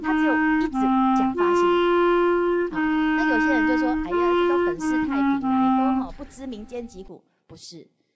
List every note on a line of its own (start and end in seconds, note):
0.00 0.67 D#4
0.69 1.34 C4
1.34 2.69 F4
2.71 4.06 D#4
4.08 4.75 F4
4.76 5.06 D#4
5.06 5.38 C#4
5.38 6.06 C4